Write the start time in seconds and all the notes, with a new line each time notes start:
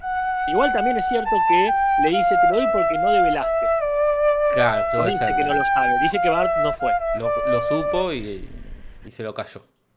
0.00 F#5
1.25 A5
1.67 G5
2.12 F5
2.51 E5
2.93 F5
3.39 E5
3.80 D5
4.65 E5
5.06 F#5
5.48 G5
6.13 F5
6.33 E5
6.79 F5
6.99 E5
7.22 D5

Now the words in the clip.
Igual también es cierto que le dice, te lo doy porque no develaste. Claro, No dice ser, que no lo sabe, dice que Bart no fue. lo, lo supo y, y se lo cayó.